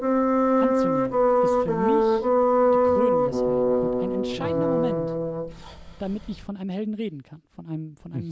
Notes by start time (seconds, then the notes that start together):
0.00 C4
1.10 B3
1.67 A3
2.21 B3
3.29 B2
4.37 E3